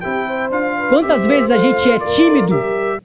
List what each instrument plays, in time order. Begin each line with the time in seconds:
0.00 tuba C4, trombone E4, horn G4, trumpet G5
0.27 horn C5
0.50 tuba D4, trombone F4, trumpet F5
0.77 horn B4
1.01 tuba C4, trombone G4, horn C5, trumpet E5
1.26 tuba A#3
1.50 tuba A3, trombone F4, trumpet F5
1.98 tuba A#3, horn A#4, trumpet D5
2.24 tuba A3
2.50 tuba G3, trombone G4, trumpet E5